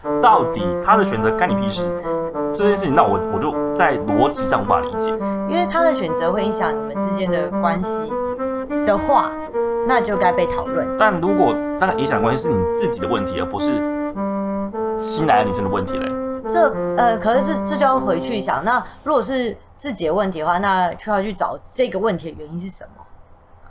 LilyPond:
\new Staff \with { instrumentName = "bassoon" } { \time 4/4 \tempo 4 = 104 d8 e8 f8 g8 a8 g8 f8 e8 | d8 g8 a4 d4 d'8 c'8 | b8 a8 g4 c'8 b8 a4 | g8 f8 g8 a8 b8 c'8 d'8 dis'8~ |
dis'8 ais4 b4 c'4 d'8~ | d'8 a4 ais4 c'4 d'8~ | d'8 g4 a4 b4 c'8~ | c'8 a8 f4 g4 c4 | }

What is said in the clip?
到底他的选择干你屁事这件事情，那我我就在逻辑上无法理解。因为他的选择会影响你们之间的关系的话，那就该被讨论。但如果当然影响关系是你自己的问题，而不是新来的女生的问题嘞。这呃，可是这这就要回去想，那如果是自己的问题的话，那就要去找这个问题的原因是什么。